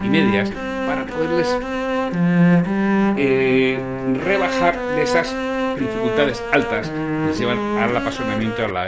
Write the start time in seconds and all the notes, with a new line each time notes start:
0.00 G3
0.55 C4
1.09 B3
1.61 C4
2.12 F3
2.65 G3
3.15 C3
4.22 C4
4.73 B3
5.24 C4
5.79 A3
6.29 A#3
6.83 D#3
7.36 G#3
7.89 C#4
8.15 C4
8.41 A#3